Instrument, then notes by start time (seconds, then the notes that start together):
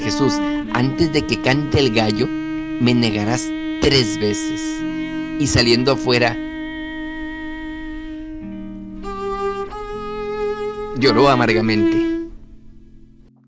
viola
0.00 D4
0.67 D#4
9.03 G4
9.71 G#4
11.01 D4
11.31 D#4
11.49 F4
11.64 E4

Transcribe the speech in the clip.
Jesús, antes de que cante el gallo, me negarás tres veces y saliendo afuera, lloró amargamente.